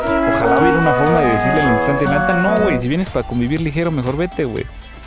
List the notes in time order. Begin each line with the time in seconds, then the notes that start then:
0.00 C#4 E4 A#4 E5
0.21 G#4
0.40 A#3 C#4 F#4 F#5
0.82 B3 D#5
1.04 A#3
1.21 G#3 G#4
1.42 F#3
1.61 E3 C#5
2.03 F#3 A#3 F#4
2.42 B2 F#3 D#5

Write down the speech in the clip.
Ojalá hubiera una forma de decirle al instante, nata, no, güey, si vienes para convivir ligero, mejor vete, güey.